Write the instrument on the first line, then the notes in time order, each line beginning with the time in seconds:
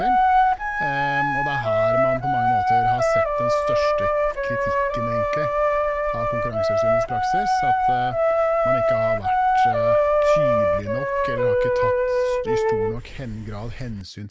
flute
0.00 F#5
0.58 G#5
1.63 E5
2.20 F#5
2.98 E5
3.25 D5
4.35 C#5
4.89 D5
6.52 E5
7.06 F#5
8.11 E5
9.21 F#5
9.72 D5
10.85 C#5
11.36 B4
12.44 A4